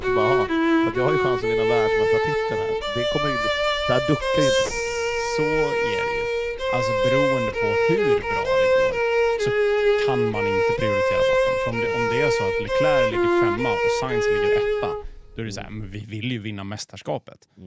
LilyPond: \new Staff \with { instrumentName = "violin" } { \time 4/4 \tempo 4 = 128 fis'4 e'4 fis'4 a'4~ | a'2 d''2~ | d''4 c''4 ais'2~ | ais'2 c''2 |
ais'4 gis'8 ais'8 c''4 ais'4 | gis'2 ais'4 c''4~ | c''4 ais'2 c''4 | f'4 ais'4 gis'2 | }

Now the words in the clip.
Så bara, "Aha, för att jag har ju chans att vinna världsmästartiteln här. Det kommer ju, där duckar ju inte folk. Så är det ju. Alltså beroende på hur bra det går så kan man inte prioritera bort dem. För om det, om det är så att Leclerc ligger femma och Sainz ligger etta, då är det så här, Mm. men vi vill ju vinna mästerskapet.